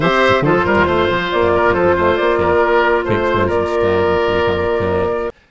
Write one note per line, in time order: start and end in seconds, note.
0.00 0.43 C4
0.00 0.43 G4
0.00 0.43 C5
0.00 0.43 E5
0.43 0.65 F3
0.43 5.30 F4
0.43 0.65 A4
0.43 1.30 C5
0.65 0.87 G3
0.65 0.86 A#4
0.86 1.08 A3
0.86 1.51 C5
1.09 1.31 F3
1.31 1.75 A#3
1.31 1.73 D5
1.54 1.73 A#4
1.73 1.97 F3
1.73 1.95 A4
1.73 2.16 C5
1.95 2.19 A3
1.95 2.39 C5
2.16 3.04 A#3
2.16 3.03 D5
2.39 3.05 A#4
3.04 3.48 A3
3.04 3.46 C5
3.04 3.49 C5
3.46 5.30 A#3
3.46 5.30 A#4
3.46 5.30 D5